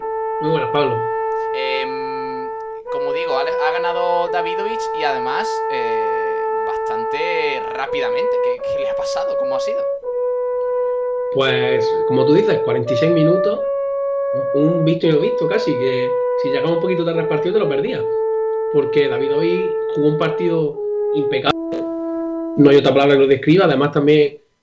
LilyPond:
\new Staff \with { instrumentName = "horn" } { \time 4/4 \tempo 4 = 84 a'1 | b'2 a'2~ | a'2. b'4 | cis''2 b'2 |
a'2 d''4 cis''4~ | cis''4 b'2. | a'8 gis'8 a'2.~ | a'4 gis'4 e'2 | }